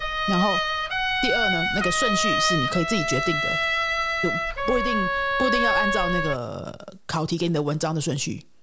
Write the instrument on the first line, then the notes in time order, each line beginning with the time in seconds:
oboe
0.00 D#5
0.90 F#5
1.80 D#5
2.71 E5
4.56 C#5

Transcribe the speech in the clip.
然后第二呢，那个顺序是你可以自己决定的，就不一定不一定要按照那个考题给你的文章的顺序。